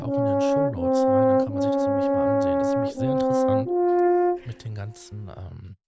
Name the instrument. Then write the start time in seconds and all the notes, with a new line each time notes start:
horn
0.00 C#4
0.74 C4
1.46 C#4
2.95 C4
3.65 F4